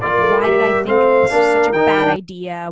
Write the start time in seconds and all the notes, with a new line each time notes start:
0.00 A#3 F4 A#4 D5
0.19 A3
0.40 G3 G4 E5
0.85 A3 C4 C5 F5
1.30 A#3 D4 A#4
1.72 D#3 D#4 G5
2.00 D4